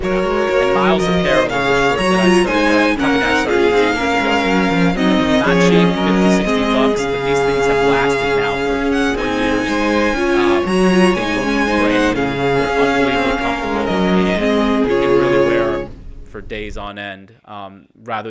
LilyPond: <<
  \new Staff \with { instrumentName = "violin" } { \time 4/4 \tempo 4 = 121 cis''2 dis''4 f''4 | ais''4 gis''4 fis''4 f''4~ | f''2 dis''4 cis''8 dis''8~ | dis''2 f''2~ |
f''2 fis''8 gis''4.~ | gis''4. ais''4 gis''4. | fis''8 f''2.~ f''8 | dis''2 cis''2 | }
  \new Staff \with { instrumentName = "violin" } { \time 4/4 ais'2~ ais'8 c''8 cis''4~ | cis''4 c''4 ais'4 gis'4 | ais'2 dis'4 gis'4 | ais'4 gis'2.~ |
gis'2.~ gis'8 c''8~ | c''8 cis''2. c''8~ | c''8 gis'2~ gis'8 ais'4~ | ais'4 gis'2. | }
  \new Staff \with { instrumentName = "viola" } { \time 4/4 fis'2. gis'4 | fis'8 f'8 dis'4 cis'8 dis'8 f'8 dis'8 | cis'2 c'4 cis'4~ | cis'4 c'4 cis'2~ |
cis'2~ cis'8 dis'4.~ | dis'8 f'4 fis'8 f'8 dis'8 cis'8 dis'8~ | dis'8 cis'2.~ cis'8~ | cis'4 c'4 f'2 | }
  \new Staff \with { instrumentName = "cello" } { \time 4/4 fis8 gis8 ais8 fis8 f8 dis8 cis4 | fis4 gis4 ais8 c'8 cis'8 c'8 | ais8 gis8 fis8 f8 fis8 dis8 f4 | fis4 gis4 cis2~ |
cis4. cis'4 c'4 gis8~ | gis8 cis'4 fis4 gis4.~ | gis8 cis4 cis'4 c'8 ais8 gis8 | fis4 gis4 cis2 | }
>>